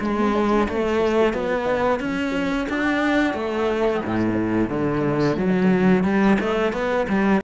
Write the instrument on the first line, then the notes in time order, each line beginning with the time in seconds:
cello
0.00 G#3
0.68 A3
1.33 B3
1.99 C#4
2.69 D4
3.33 A3
4.05 A2
4.69 D3
5.36 F#3
6.04 G3
6.39 A3
6.72 B3
7.08 G3